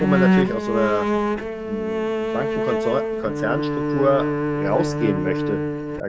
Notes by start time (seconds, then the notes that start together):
0.00 F#3
0.45 G#3
1.39 A3
3.23 D3